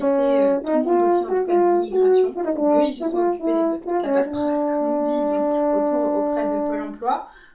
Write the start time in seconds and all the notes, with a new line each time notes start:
0.00 C#4
0.64 D#4
0.85 F4
1.28 F#4
1.47 F4
1.91 F#4
2.35 F4
2.44 D#4
2.55 D4
3.00 E4
3.12 F4
3.39 E4
3.85 F4
4.04 C#4
4.25 D4